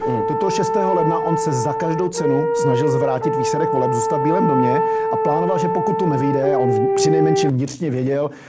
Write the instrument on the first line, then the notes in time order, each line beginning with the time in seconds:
horn
0.00 A4
2.14 A#4
3.21 A4
6.42 G4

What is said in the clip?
Mm. Do toho 6. ledna on se za každou cenu snažil zvrátit výsledek voleb, zůstat v Bílém domě a plánoval, že pokud to nevyjde, a on při nejmenším vnitřně věděl,